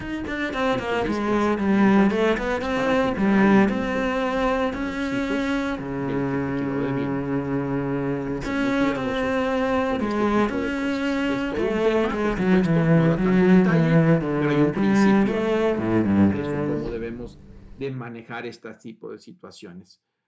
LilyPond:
\new Staff \with { instrumentName = "cello" } { \time 4/4 \tempo 4 = 114 dis'8 d'8 c'8 ais8 gis4 g4 | a8 b8 c'4 g4 c'4~ | c'4 cis'2 cis4~ | cis1 |
cis'4 c'2 gis4 | cis'2 a4 gis8 fis8 | e4 fis4 e4 d4 | g4 a4 a,8 g,8 d4 | }